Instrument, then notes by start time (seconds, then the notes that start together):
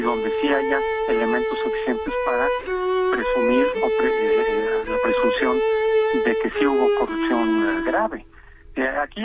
violin
0.00 A4
2.07 B4
2.66 F#4
3.20 B4
3.73 A4
4.86 B4
5.38 A4
6.53 G#4
7.07 E4